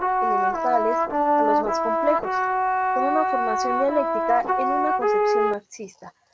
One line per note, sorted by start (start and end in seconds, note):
0.00 0.53 F#4
0.53 1.09 E4
1.09 1.65 D4
1.67 2.22 E4
2.23 3.87 F#4
3.87 4.43 E4
4.47 5.01 F#4
5.01 5.54 G#4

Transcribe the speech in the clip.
elementales a los más complejos, con una formación dialéctica en una concepción marxista,